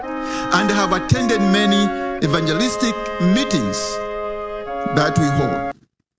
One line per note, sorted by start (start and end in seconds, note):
0.00 1.09 C4
0.00 1.12 D#4
0.00 1.11 D#5
0.00 1.11 G#5
1.10 2.19 C#4
1.10 1.65 F4
1.10 2.21 C#5
1.10 2.20 F5
1.65 2.20 F#4
2.20 4.65 G#3
2.20 5.72 G#4
2.20 4.65 C5
2.20 4.65 D#5
4.65 5.18 C#3
4.65 5.72 C#5
4.65 5.72 F5
5.18 5.72 C#4